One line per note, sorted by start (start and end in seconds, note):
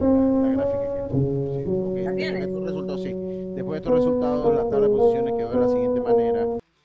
0.00 0.55 C4
0.55 1.10 C#4
1.12 1.65 C#3
1.65 3.85 F#3
3.86 4.41 B3
4.42 4.70 A#3
4.70 4.97 G#3
4.97 5.52 A#3
5.52 6.06 B3
6.06 6.60 A#3